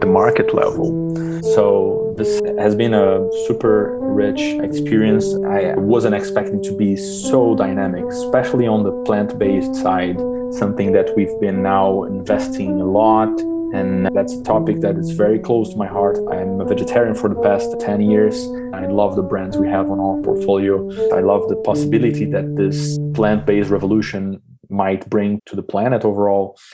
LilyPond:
\new Staff \with { instrumentName = "tuba" } { \time 4/4 \tempo 4 = 83 a4 e4 a4 gis4 | a4 b8 c'8 d'8 d8 g4~ | g2 c'4 b4~ | b4 c'4 b4 a4 |
b4 c'8 d'8 e'4 b4 | e4 fis4 gis8 ais8 b4 | ais4 b4 cis'4 d'4 | g4 a4 d2 | }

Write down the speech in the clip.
the market level. So this has been a super rich experience. I wasn't expecting to be so dynamic, especially on the plant based side, something that we've been now investing a lot And that's a topic that is very close to my heart. I'm a vegetarian for the past 10 years. I love the brands we have on our portfolio. I love the possibility that this plant based revolution might bring to the planet overall